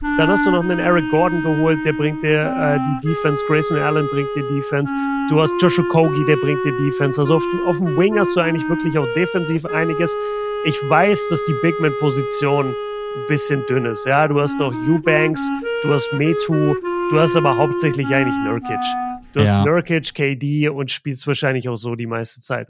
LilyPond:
\new Staff \with { instrumentName = "clarinet" } { \time 4/4 \tempo 4 = 100 d'4 dis'2. | c'4 gis'2. | cis'4 f'4 fis'2 | f'4 fis'8 f'8 dis'4 ais'4 |
gis'1~ | gis'1 | cis'8 dis'8 f'8 cis'8 ais'4 gis'8 fis'8 | f'2 cis'4 b4 | }